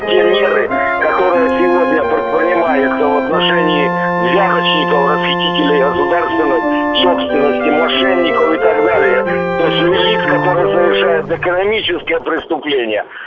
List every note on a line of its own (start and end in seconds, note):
0.00 0.67 G#3
0.00 0.32 G#4
0.00 0.66 C5
0.00 0.66 D#5
0.32 0.65 G4
0.66 1.33 C#4
0.66 2.66 F4
0.66 0.99 E5
0.66 1.01 F5
0.99 1.32 A#4
0.99 1.33 G5
1.33 1.99 C4
1.33 2.01 C5
1.33 1.99 G#5
2.01 2.66 A#3
2.01 2.65 C#5
2.01 3.32 G5
2.65 3.29 C4
2.65 3.32 E4
2.65 6.60 C5
3.29 5.93 F3
3.29 7.28 F4
3.29 7.28 A5
5.94 6.27 F4
6.29 6.61 E4
6.60 6.94 D4
6.60 7.90 D5
6.96 7.27 C4
7.27 7.93 B3
7.27 8.60 G4
7.27 7.60 G5
7.60 7.92 F5
7.90 8.27 C4
7.90 10.54 C5
7.90 8.57 E5
8.27 8.59 A#3
8.57 8.92 A3
8.57 9.26 A4
8.57 9.23 F5
8.93 9.25 G3
9.25 9.57 F3
9.25 9.91 G4
9.25 9.91 G5
9.57 9.90 E3
9.91 10.23 F3
9.91 10.23 A4
9.91 10.58 A5
10.23 10.56 D3
10.23 10.55 F4
10.55 11.23 G3
10.55 11.21 G4
10.55 11.22 B4
10.55 11.25 D5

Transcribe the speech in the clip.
те меры, которые сегодня предпринимаются в отношении взяточников, расхитителей государственной собственности, мошенников и так далее, то есть лиц, которые совершают экономические преступления,